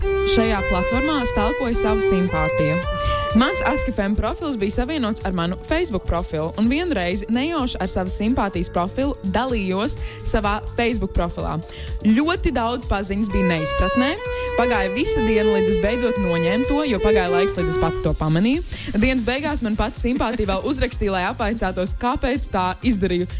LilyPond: \new Staff \with { instrumentName = "violin" } { \time 4/4 \tempo 4 = 106 g'4 c''4 b'4 g'4 | c''4 d''4 c''4 a'4~ | a'1~ | a'1~ |
a'1~ | a'2.~ a'8 b'8 | cis''4 b'4. a'4. | b'2 a'8 g'8 fis'4 | }